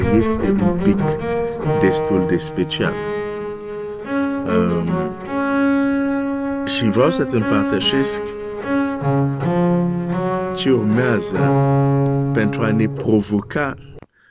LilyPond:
\new Staff \with { instrumentName = "double bass" } { \time 4/4 \tempo 4 = 148 ais8 a8 g8 f8 g8 dis8 ais4 | dis2. gis4~ | gis2 cis'4 a8 gis8 | fis4 cis'2.~ |
cis'4~ cis'16 c'4 cis'4 gis8.~ | gis4~ gis16 cis'4 cis4 f8.~ | f4 fis2 gis4 | cis1 | }